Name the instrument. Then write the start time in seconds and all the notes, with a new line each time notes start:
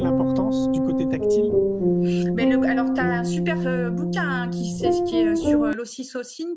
tuba
0.00 C4
1.19 G#3
1.51 G3
1.79 F3
2.39 C4
2.99 F3
4.84 F4
5.11 E4
5.44 D4